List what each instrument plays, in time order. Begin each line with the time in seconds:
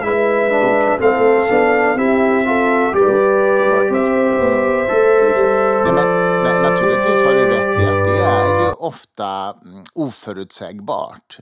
0.00 tuba G#3, trombone E4, trumpet E5
0.06 horn B4
0.50 trombone D4
0.99 tuba A3, trombone C4, horn A4, trumpet F5
1.50 tuba B3, trombone D4
1.94 tuba C4, trombone E4, horn G4, trumpet E5
2.44 trombone F4, horn A4
2.92 tuba G3, trombone G4, horn B4, trumpet D5
3.89 tuba C4, horn C5, trumpet E5
4.38 tuba B3
4.88 tuba A3, trombone A4
5.34 tuba G3
5.84 tuba F3, trumpet D5
6.81 tuba G3, trombone G4
7.75 tuba G2, horn B4
8.24 trombone F4